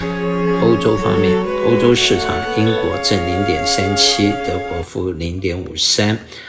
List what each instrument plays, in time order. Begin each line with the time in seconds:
0.00 cello F3, viola C#4, violin G#4 C#5
0.97 cello F#3, viola F#4, violin A4
1.44 cello G#3, violin B4
1.94 cello A3, violin C#5 F#5
2.41 cello B3, viola A4
2.89 cello C#4, viola G#4, violin F5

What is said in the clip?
欧洲方面，欧洲市场，英国正零点三七，德国负零点五三，